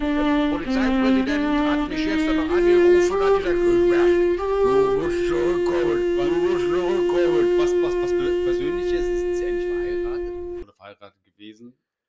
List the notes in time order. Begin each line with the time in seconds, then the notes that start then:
0.00 D4
0.65 C4
1.27 D4
1.89 D#4
2.48 F4
3.10 G4
3.44 F4
4.38 G4
5.01 F4